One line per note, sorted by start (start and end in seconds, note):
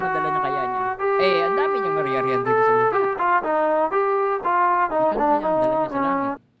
0.00 0.98 F#4
0.99 2.45 G4
2.45 2.92 A4
2.92 3.16 G4
3.18 3.42 F4
3.43 3.91 D#4
3.91 4.40 G4
4.44 4.90 F4
4.90 5.15 D#4
5.17 5.41 D4
5.41 5.90 D#4
5.90 6.37 C#4